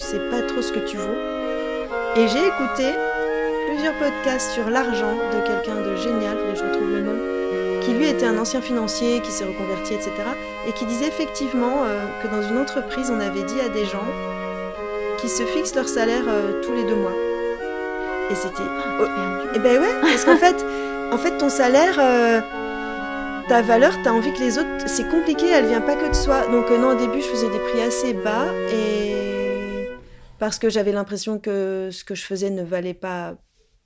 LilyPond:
<<
  \new Staff \with { instrumentName = "clarinet" } { \time 4/4 \tempo 4 = 64 cis''4 dis''4 f''4 fis''8 gis''16 ais''16 | gis''4 fis''8 f''8 dis''4 f''16 cis''16 dis''8~ | dis''1~ | dis''8. fis''4 f''8 dis''4.~ dis''16~ |
dis''8. cis''2 fis''4 f''16~ | f''8. fis''4 f''2~ f''16 | fis''4 a''4 gis''4 fis''4 | e''4 d''4 cis''4 b'4 | }
  \new Staff \with { instrumentName = "viola" } { \time 4/4 gis'4. ais'8 c''8 cis''8 ais'4 | c''4 ais'4. gis'4 ais'8~ | ais'4 c''2.~ | c''4.~ c''16 cis''2 c''16~ |
c''8. gis'4 ais'4. c''8 cis''16~ | cis''8. dis''4 cis''2~ cis''16~ | cis''2~ cis''8. b'16 a'8 b'8 | cis''4 b'4 ais'4 b'4 | }
  \new Staff \with { instrumentName = "viola" } { \time 4/4 f'4 dis'4 gis'4 dis'4~ | dis'4 cis'4 dis'4 f'8 fis'8~ | fis'8 f'8 dis'2~ dis'16 gis'8.~ | gis'2~ gis'8. ais'4 gis'16~ |
gis'16 fis'8 f'2 fis'4 gis'16~ | gis'1 | cis'4 fis'4. f'8 fis'4~ | fis'1 | }
  \new Staff \with { instrumentName = "bassoon" } { \time 4/4 cis'4 c'4 ais8 gis8 dis4 | gis4 ais4 c'4 cis'4 | fis4 gis2.~ | gis16 c'8 gis4 cis'4 fis4 gis16~ |
gis8. cis'4 ais4 dis'4 cis'16~ | cis'8. c'4 cis'2~ cis'16 | a8 gis8 fis4 cis'4 d'4 | ais4 b4 fis4 b,4 | }
>>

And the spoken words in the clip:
sais pas trop ce que tu vaux. Et j'ai écouté plusieurs podcasts sur l'argent de quelqu'un de génial, faudrait que je retrouve le nom, qui lui était un ancien financier, qui s'est reconverti, etc. Et qui disait effectivement euh, que dans une entreprise, on avait dit à des gens qui se fixent leur salaire euh, tous les deux mois. Et c'était Oh. hyper dur. eh ben ouais, parce qu'en fait, en fait, ton salaire, euh, ta valeur, tu as envie que les autres. C'est compliqué, elle vient pas que de soi. Donc, euh, non, au début, je faisais des prix assez bas et parce que j'avais l'impression que ce que je faisais ne valait pas